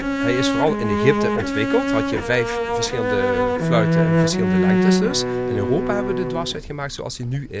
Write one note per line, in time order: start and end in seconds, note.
0.00 0.67 C#4
0.67 1.39 G#3
1.41 2.13 C#4
2.19 2.90 A#3
2.90 3.59 B3
3.59 4.31 E3
4.31 5.04 F#3
5.06 6.51 B2